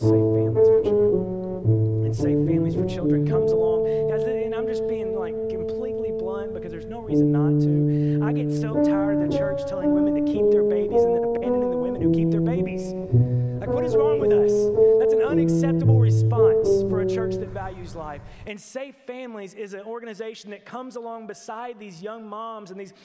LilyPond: \new Staff \with { instrumentName = "tuba" } { \time 4/4 \tempo 4 = 110 a,4 a8 gis8 fis4 a,4 | d8 e8 fis8 d8 a2~ | a1~ | a4 d2. |
d'4 cis'4 d'4 gis4 | ais4 b4 e4 fis4 | b,4 b8 a8 gis4 a4 | e4 a,4 a8 g8 fis4 | }